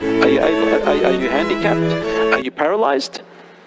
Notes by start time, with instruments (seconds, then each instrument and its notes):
0.00 cello A2, viola C#4, violin E4 A4
0.39 cello A3, viola E4, violin A4 C#5
0.81 cello G#3, viola F#4, violin D#5
1.02 cello F#3
1.20 cello G#3, viola E4, violin B4 E5
1.61 cello E3, violin G#4
1.82 violin D5
2.01 cello A3, violin A4 C#5